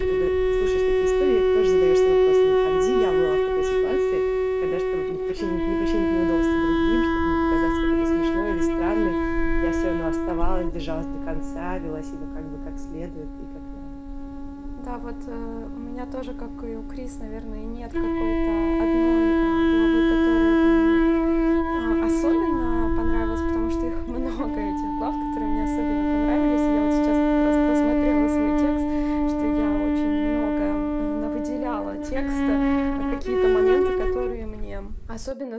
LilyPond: \new Staff \with { instrumentName = "viola" } { \time 4/4 \tempo 4 = 56 fis'1~ | fis'4 e'2.~ | e'2 cis'2~ | cis'1~ |
cis'8. e'2.~ e'16~ | e'2~ e'8. d'4~ d'16~ | d'1~ | d'2 cis'4 fis'4 | }